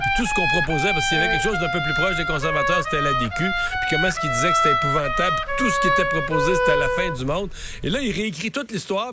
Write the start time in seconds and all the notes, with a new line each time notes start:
0.00 G5
0.24 G#5
0.69 G5
1.52 F5
2.41 C#5
2.84 D#5
3.30 F5
3.70 F#5
4.15 E5
5.02 D#5
5.46 C#5
6.30 B4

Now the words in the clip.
Puis tout ce qu'on proposait, parce qu'il y avait Oui. quelque chose d'un peu plus proche des conservateurs, c'était la DQ. Puis comment est-ce qu'il disait que c'était épouvantable. Puis tout ce qui était proposé, c'était la fin du monde. Et là, il réécrit toute l'histoire.